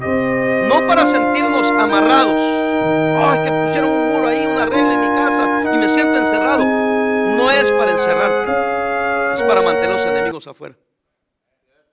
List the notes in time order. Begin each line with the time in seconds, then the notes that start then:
0.00 C4 G4 C5 D#5
0.94 D4 F4 F5
1.41 A#4
1.87 D#4 G5
2.81 D#3
3.72 D#4
4.71 D4 F4 G#5
5.62 D#4 F#5
6.55 C4 G#4 G#5
7.50 G#3 G#4 C5
7.98 F#5
8.45 C#4 C#5 F5
9.37 A#3 A#4 F#5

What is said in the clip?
No para sentirnos amarrados. Oh, es que pusieron un muro ahí, una regla en mi casa y me siento encerrado. No es para encerrarte. Es para mantener los enemigos afuera.